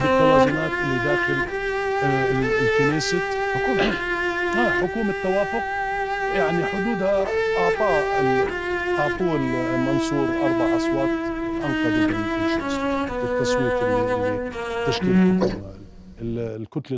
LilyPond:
\new Staff \with { instrumentName = "cello" } { \time 4/4 \tempo 4 = 124 c'4 f'2 g'4~ | g'4 a'4 g'2 | f'2 g'2~ | g'2. a'4 |
g'4. f'4. e'4~ | e'1 | dis'4 e'4 cis'4 b4~ | b2 ais4 fis4 | }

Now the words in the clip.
بالتوازنات اللي داخل آه، ال- الكنيست. حكومة. آه حكومة توافق يعني حدودها اعطاه ال- أعطوه منصور أربع أصوات أنقذوا بال- بالشو اسمه بالتصويت اللي اللي بتشكيل الحكومة ال- الكتلة